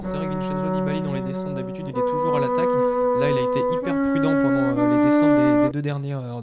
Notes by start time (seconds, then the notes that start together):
0.03 F#3
1.93 B3
3.81 C#4
4.75 D4